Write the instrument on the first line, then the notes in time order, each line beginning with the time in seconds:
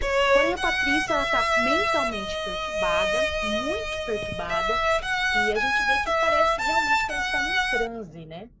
violin
0.01 C#5
0.56 F#5
1.07 E5
2.11 D#5
4.49 E5
5.01 F#5
5.55 G#5
6.06 E5
6.58 A5
7.08 F#5